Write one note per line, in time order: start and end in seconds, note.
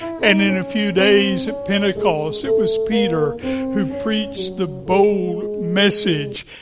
0.00 0.22 E4
0.23 0.47 D#4
0.47 0.96 C#4
0.97 1.45 C4
1.45 1.94 C#4
1.95 2.44 G#3
2.44 2.90 A3
2.90 3.39 A#3
3.42 3.89 C4
3.89 4.35 C#4
4.35 4.84 F#3
4.88 6.34 G#3